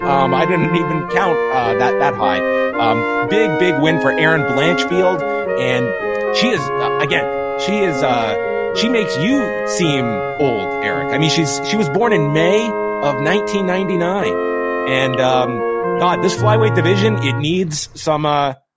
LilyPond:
<<
  \new Staff \with { instrumentName = "trumpet" } { \time 4/4 \tempo 4 = 110 c''2 d''2 | dis''4 f''4 fis''4 gis''4 | f''4 fis''8 f''8 dis''2 | cis''4 f''2. |
dis''2 f''2~ | f''2 c''2~ | c''2 dis''2 | cis''4 c''4 ais'2 | }
  \new Staff \with { instrumentName = "horn" } { \time 4/4 a'2 ais'4 b'4 | c''4 ais'2 gis'4~ | gis'4 cis''2 c''4 | gis'4 cis''2.~ |
cis''4 c''4 cis''4 gis'4~ | gis'1~ | gis'2 f'2~ | f'1 | }
  \new Staff \with { instrumentName = "trombone" } { \time 4/4 f'2. g'4~ | g'4 f'4 dis'2 | cis'2 ais'4 gis'8 fis'8 | f'4 gis'2 ais'4~ |
ais'4 gis'2 cis'4~ | cis'2 dis'2~ | dis'2 c'2~ | c'8 ais4 a8 cis'2 | }
  \new Staff \with { instrumentName = "tuba" } { \time 4/4 f2 ais4 g4 | c'4 d'4 dis'4 c'4 | cis'8 c'8 ais8 gis8 fis4 gis4 | cis4 cis'4. c'8 ais8 gis8 |
fis4 gis4 cis4 cis'4 | cis2 gis2~ | gis2 a2 | ais4 f4 ais,2 | }
>>